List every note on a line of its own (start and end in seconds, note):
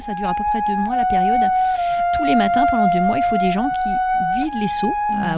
0.00 0.88 G#5
0.88 1.77 F#5
1.77 3.54 F5
3.54 4.44 F#5
4.46 5.35 G#5